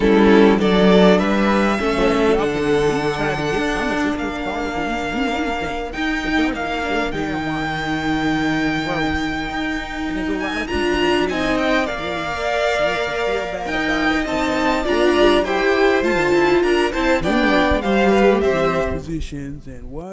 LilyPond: <<
  \new Staff \with { instrumentName = "violin" } { \time 4/4 \tempo 4 = 101 a'4 d''4 e''2 | fis''2. f''4~ | f''2 g''4 f''4 | g''1~ |
g''4. gis''8 ais''4 gis''8 g''8 | f''2. g''4 | a''4 ais''4 g''4 a''4 | ais''8 a''8 g''4 f''4 e''4 | }
  \new Staff \with { instrumentName = "violin" } { \time 4/4 e'4 a'4 b'4 a'4~ | a'2. ais'4~ | ais'1~ | ais'1~ |
ais'2. dis''4 | d''2. dis''4~ | dis''4 d''4 c''2 | ais'8 c''8 d''4 c''8 b'8 c''4 | }
  \new Staff \with { instrumentName = "viola" } { \time 4/4 cis'4 d'2 cis'4 | d'1~ | d'2 dis'4. d'8 | dis'1~ |
dis'2 f'4 dis'4 | ais'1 | dis'4 f'4 g'4 f'4~ | f'8 e'8 d'4 g'2 | }
  \new Staff \with { instrumentName = "cello" } { \time 4/4 g4 fis4 g4 a4 | d2 d'4 ais4~ | ais2 dis'4 ais4 | dis1 |
dis'2 d'4 c'4 | ais2. dis'4 | c'4 d'4 e'4 f'8 e'8 | d'8 c'8 b4 g4 c'4 | }
>>